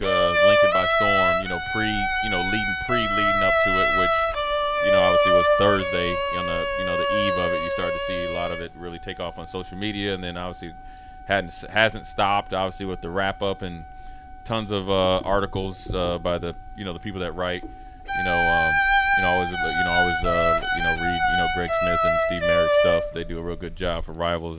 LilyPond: \new Staff \with { instrumentName = "violin" } { \time 4/4 \tempo 4 = 83 d''4 e''4 fis''2 | e''2 d''2 | cis''1 | fis''1~ |
fis''1~ | fis''1~ | fis''4 g''2 fis''4 | e''8 fis''16 g''16 fis''4 e''4 d''4 | }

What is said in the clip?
uh, Lincoln by storm. You know, pre you know leading pre leading up to it, which you know obviously was Thursday on the you know the eve of it. You started to see a lot of it really take off on social media, and then obviously hadn't hasn't stopped. Obviously with the wrap up and tons of uh, articles uh, by the you know the people that write. You know, um, you know, I always you know I always uh, you know read you know Greg Smith and Steve Merrick stuff. They do a real good job for rivals